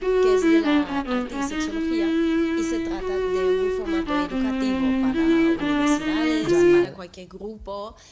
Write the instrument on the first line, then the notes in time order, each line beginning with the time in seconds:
viola
0.02 F#4
0.42 E4
0.63 D4
0.87 C#4
1.05 B3
1.32 C#4
1.50 D#4
1.70 E4
2.99 F#4
3.85 E4
4.06 D4
4.30 C4
5.14 E4
5.60 D4
6.00 D#4
6.46 F4